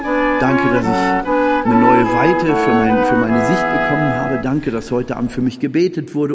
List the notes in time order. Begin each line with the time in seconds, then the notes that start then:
0.00 B3 D4 D5 G#5
0.43 C#4 F4 C#5
0.73 B4
0.82 F#3 C#4 A4 F#5
1.23 B3 D4 B4 G#5
1.64 C#4 E4 A4 A5
2.04 B3 G#4 G#5
2.46 A3 C#5 F#5
2.84 B3 D#4 B4
3.06 F#4
3.25 E3 B3 G#4 E5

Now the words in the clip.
Danke, dass ich eine neue Weite für, mein, für meine Sicht bekommen habe. Danke, dass heute Abend für mich gebetet wurde.